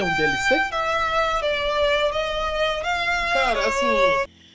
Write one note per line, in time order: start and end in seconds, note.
0.00 0.71 G5
0.71 1.42 E5
1.42 2.12 D5
2.12 2.83 D#5
2.83 3.54 F5
3.54 4.25 C#5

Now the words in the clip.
É um DLC? Cara, assim.